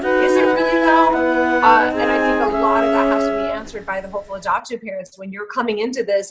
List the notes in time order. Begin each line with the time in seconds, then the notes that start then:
0.00 D#4 F#4 B4 F#5
0.34 G#5
0.45 F#5
0.55 E4 G#5
1.11 B3 F#5
1.63 D#4
1.91 C4 G#4 G#5
2.48 C#4 E5